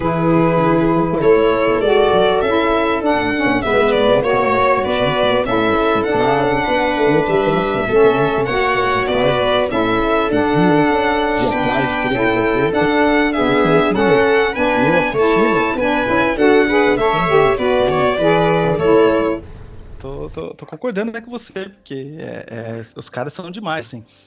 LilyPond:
<<
  \new Staff \with { instrumentName = "violin" } { \time 4/4 \tempo 4 = 99 b'2 cis''4 d''4 | e''4 fis''4 e''8 d''8 cis''4 | d''4 e''4 fis''2 | e''2 fis''4 d''4 |
e''4 fis''2 g''4~ | g''4 fis''4 e''4 fis''4 | gis''4 a''4 gis''4 fis''4 | e''4 d''2 cis''4 | }
  \new Staff \with { instrumentName = "viola" } { \time 4/4 gis'2 a'2~ | a'2 b'4 cis''4 | b'4 a'2 b'4~ | b'4 a'4 cis''4 b'4 |
a'2. b'4 | a'2 gis'4 a'4 | b'4 cis''4 b'4 a'8 b'8 | cis''4 b'8 cis''8 b'4 a'4 | }
  \new Staff \with { instrumentName = "saxophone" } { \time 4/4 e'2. fis'4 | e'4 d'8 cis'8 b4 fis'4~ | fis'4 e'4 d'2~ | d'4 cis'4 fis'2 |
e'4 d'2. | e'4 d'4 b4 cis'4 | d'4 e'4 d'8 e'8 fis'8 gis'8 | a'8 g'8 fis'4 gis'4 e'4 | }
  \new Staff \with { instrumentName = "tuba" } { \time 4/4 e2 a4 gis8 fis8 | cis'4 d'4 gis4 ais4 | b4 cis'4 d'8 cis'8 b8 a8 | g4 a4 ais4 b4 |
cis'4 d'4 cis'4 b4 | cis'4 d'2 cis'4 | b4 a4 b8 cis'8 d'4 | a4 b4 e4 a4 | }
>>